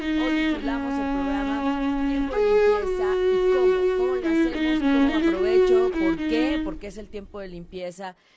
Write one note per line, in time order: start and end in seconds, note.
0.00 0.56 D#4
0.61 2.30 C#4
2.31 2.82 G#4
2.82 4.22 F#4
4.23 4.51 E4
4.54 4.80 D#4
4.80 5.08 C#4
5.08 5.21 D#4
5.21 5.34 E4
5.34 5.90 F#4
5.93 6.17 E4
6.17 6.73 D#4